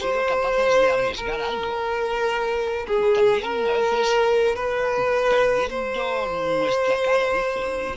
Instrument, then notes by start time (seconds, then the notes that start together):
violin
0.00 C5
1.16 A#4
2.87 G#4
3.42 A#4
4.55 B4
5.69 C5